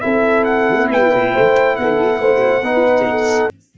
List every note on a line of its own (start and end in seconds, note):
0.00 0.89 C4
0.00 2.62 E4
0.00 0.89 A4
0.00 0.43 E5
0.44 0.87 F#5
0.89 1.33 B3
0.89 1.33 B4
0.89 1.76 G5
1.33 1.77 A3
1.33 1.76 C5
1.76 2.19 B3
1.76 2.20 A4
1.76 3.50 F#5
2.19 2.62 A3
2.19 2.63 C5
2.62 3.49 B3
2.62 3.50 D#4
2.62 3.07 B4
3.10 3.50 A4